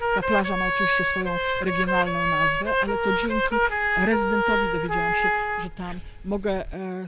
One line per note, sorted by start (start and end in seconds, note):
0.00 0.20 A#4
0.21 0.42 C5
0.43 1.24 C#5
1.24 1.65 C5
1.65 1.86 C#5
1.86 2.05 C5
2.05 2.65 C#5
2.65 2.85 C5
2.87 3.28 A#4
3.29 3.49 C5
3.50 3.69 A#4
3.69 4.10 G#4
4.11 4.88 A#4
4.88 5.70 G#4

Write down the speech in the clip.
Ta plaża ma oczywiście swoją regionalną nazwę, ale to dzięki rezydentowi dowiedziałam się, że tam mogę e,